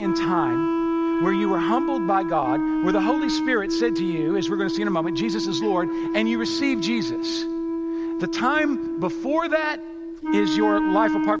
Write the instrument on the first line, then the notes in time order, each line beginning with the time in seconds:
clarinet
0.00 E4
2.40 D#4
3.58 E4
10.22 D#4